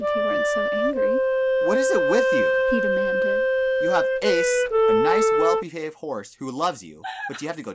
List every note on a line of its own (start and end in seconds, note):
0.00 0.93 D5
0.93 4.21 C5
4.21 4.68 B4
4.70 5.63 A4